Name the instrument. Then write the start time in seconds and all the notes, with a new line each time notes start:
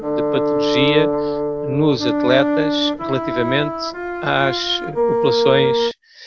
bassoon
0.00 D3
1.98 D4
2.98 E4
3.93 F4
4.94 A#3